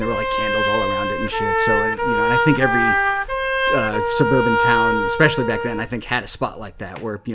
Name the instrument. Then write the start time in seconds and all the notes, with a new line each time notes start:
oboe
0.00 C5
1.31 A4
1.97 A#4
2.59 G4
3.28 C5
3.92 A#4